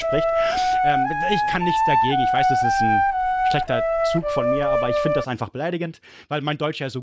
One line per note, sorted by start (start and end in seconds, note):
0.00 0.51 E5
0.51 1.04 F#5
1.04 1.56 G#5
1.59 2.10 A5
2.10 2.63 F#5
2.63 3.11 G5
3.11 3.64 F#5
3.67 4.20 E5
4.22 5.24 D5